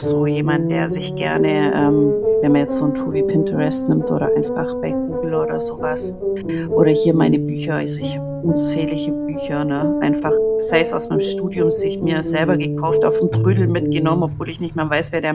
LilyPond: \new Staff \with { instrumentName = "tuba" } { \time 4/4 \tempo 4 = 135 d4 e4 fis4 g4 | gis4 a8 b8 c'4 g4 | c'4 b8 a8 b4 c'8 b8 | ais4 b8 fis8 g8 e8 a4 |
d2 cis'4 d'4~ | d'4 cis'4 d'4 a4 | ais4 g4 a8 g8 f8 e8 | d4 a4 a,4 d4 | }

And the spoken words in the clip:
so jemand, der sich gerne, ähm, wenn man jetzt so ein Tool wie Pinterest nimmt oder einfach bei Google oder sowas, oder hier meine Bücher, also ich habe unzählige Bücher, ne? Einfach, sei es aus meinem Studium, sich mir selber gekauft, auf dem Trödel mitgenommen, obwohl ich nicht mal weiß, wer der